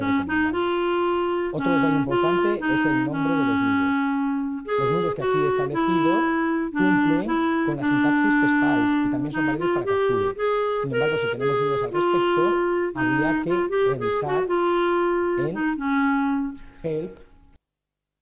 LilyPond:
\new Staff \with { instrumentName = "clarinet" } { \time 4/4 \tempo 4 = 116 cis'8 dis'8 f'2 cis'4 | f'4 dis'4 cis'2~ | cis'4 gis'4 fis'4 e'4~ | e'4 d'4 e'4 d'4~ |
d'2 dis'8 f'8 g'4 | gis'4 ais'4 gis'4 f'4~ | f'4 dis'4 f'8 g'8 gis'8 fis'8 | f'2 dis'8 cis'4. | }